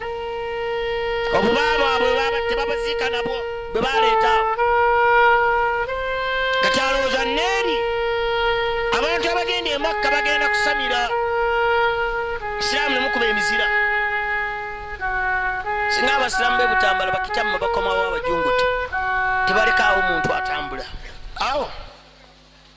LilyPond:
\new Staff \with { instrumentName = "oboe" } { \time 4/4 \tempo 4 = 92 ais'1~ | ais'2 a'4 ais'4~ | ais'4 c''2 ais'4~ | ais'2. gis'4~ |
gis'4 ais'2 gis'4~ | gis'2. fis'4 | gis'4 fis'4. gis'8 ais'4 | b'4 fis'2. | }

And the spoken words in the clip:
Obuba bwabwe tebabaziika nabwo bwe baleetaawo kati alowooza neeri abantu abagenda emakka bagenda kusamira isiraamu nemukuba emizira. Singa abasiraamu bebutambala bakitamu bakomawo abajunguti tebalekaawo omuntu atambula. Awo